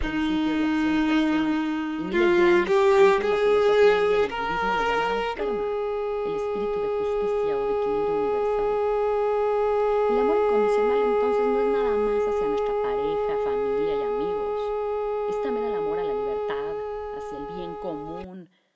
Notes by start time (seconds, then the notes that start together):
0.01 D#4
2.12 F4
2.67 G4
3.21 G#4
4.29 A#4
5.38 G#4